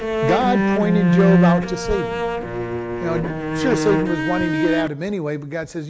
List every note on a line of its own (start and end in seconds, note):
0.00 0.41 A3
0.42 0.81 G3
0.81 1.62 F3
1.64 2.42 A#3
2.42 3.23 A#2
3.27 4.06 D#3
4.06 4.87 D#4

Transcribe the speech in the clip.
God pointed Job out to Satan. You know, I'm sure Satan was wanting to get at him anyway, but God says,